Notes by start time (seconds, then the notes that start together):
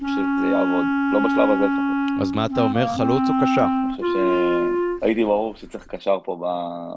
0.00 C#4
2.49 C4
2.73 A#3
2.96 C4
3.99 F4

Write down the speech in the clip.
שזה יעבוד, לא בשלב הזה לפחות. אז מה אתה אומר, חלוץ או קשר? אני חושב ש... הייתי ברור שצריך קשר פה ב...